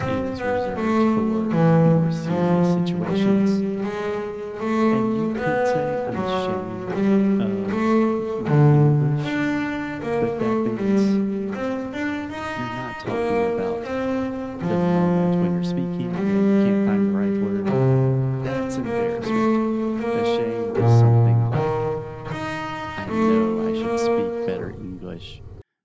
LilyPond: \new Staff \with { instrumentName = "double bass" } { \time 4/4 \tempo 4 = 78 c'8 b8 a4 e4 f4 | g4 gis4 a4 b4 | fis4 g4 a4 d4 | d'4 ais8 a8 g4 c'8 d'8 |
dis'4 ais4 c'4 f4~ | f4 g2 c4 | c'8 ais8 a4 ais4 ais,4 | dis4 dis'4 a4 ais4 | }